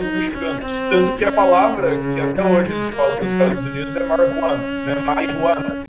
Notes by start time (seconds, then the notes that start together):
0.00 D#4
0.34 C#4
0.61 C4
1.20 C#4
1.77 C#3
2.36 F#3
2.66 G#3
2.92 A#3
3.21 F#3
3.52 C#4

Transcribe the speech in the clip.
os mexicanos. Tanto que a palavra que até hoje eles falam nos Estados Unidos é marihuana, né? Marihuana.